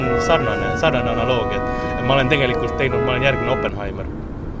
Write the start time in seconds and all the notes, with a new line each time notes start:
0.00 A#3 F#4 C#5 E5
0.43 F#5
0.84 B3 B4 D#5
2.48 A#3
2.89 G#3 G#4 E5